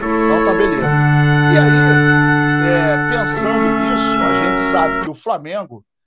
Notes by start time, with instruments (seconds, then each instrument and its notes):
0.00 double bass A3, clarinet E4, trumpet A4, oboe C#5
0.81 double bass D3, clarinet D4, oboe F#5
3.35 double bass A3, clarinet C#4, oboe E5
4.20 double bass F#3, trumpet A#4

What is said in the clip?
Então tá beleza. E aí, é, pensando nisso, a gente sabe que o Flamengo